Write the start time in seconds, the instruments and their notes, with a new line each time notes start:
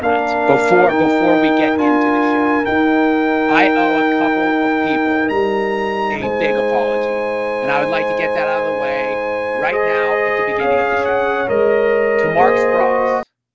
0.00 tuba A#3, trombone D4, horn A#4, trumpet F5
0.88 tuba D#4, trombone D#4, trumpet G5
1.77 tuba D4, trombone F4, trumpet G#5
2.64 trombone D#4, tuba D#4, trumpet G5
5.28 tuba G3, trumpet A#5
6.21 tuba G#3, horn C5, trumpet G#5
9.71 trombone G#4, trumpet D#5
10.59 tuba C#4, horn C#5, trumpet F5
11.04 trumpet F#5
11.47 tuba G#3, trombone A#4, trumpet D#5
12.34 tuba A#3, trombone G#4, horn C5
12.79 trombone F#4